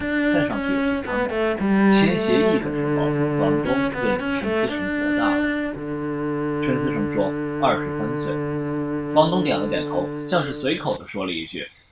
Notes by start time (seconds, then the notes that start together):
0.00 D4
0.51 C#4
1.05 B3
1.29 A3
1.60 G3
2.08 A3
2.63 D3
3.65 C#4
3.93 B3
4.19 C#4
4.43 A3
4.68 D4
5.75 D3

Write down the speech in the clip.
看上去有些苍老。签协议的时候，房东问陈思成多大了，陈思成说二十三岁。房东点了点头，像是随口的说了一句